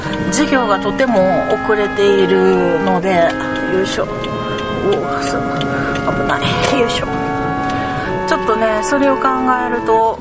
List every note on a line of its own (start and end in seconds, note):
0.00 1.03 G3
0.00 0.50 D#4
0.00 1.02 A#4
0.00 5.00 D#5
0.53 1.02 C#4
1.02 2.04 G#3
1.02 1.98 C4
1.02 2.54 G#4
1.98 3.01 A#3
1.98 2.98 C#4
2.54 3.01 G4
3.01 3.99 C4
3.01 4.02 D#4
3.01 4.01 G#4
3.99 4.99 G#3
3.99 6.99 G#4
3.99 5.00 C5
5.00 6.51 C#4
5.00 10.00 C#5
5.00 7.00 F5
6.51 7.01 B3
6.99 7.52 A3
6.99 7.99 C#4
6.99 8.04 F#5
7.52 8.02 G#3
8.03 8.52 F#3
8.03 9.53 F#4
8.03 10.01 A5
8.52 9.01 G#3
9.01 10.01 A3
9.53 10.01 E4